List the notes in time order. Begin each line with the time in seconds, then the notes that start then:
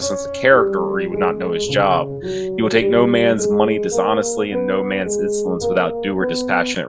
0.00 C#4
0.55 G3
1.12 G#3
1.69 C#3
2.22 F#3
2.80 G3
3.37 G#3
3.91 A#3
4.51 B3
5.04 G#3
5.60 A#3
6.20 B3